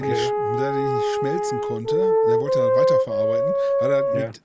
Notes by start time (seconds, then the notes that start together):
0.00 G#4
1.84 A4
2.45 C5
3.07 C#5